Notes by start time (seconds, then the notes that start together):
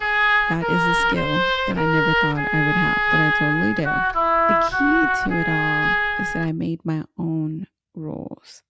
0.00 G#4
0.61 A#4
1.15 C5
1.75 A#4
2.36 G#4
3.84 F#4
4.13 E4
4.70 F#4
5.29 G#4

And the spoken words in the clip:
That is a skill that I never thought I would have, but I totally do. The key to it all is that I made my own rules.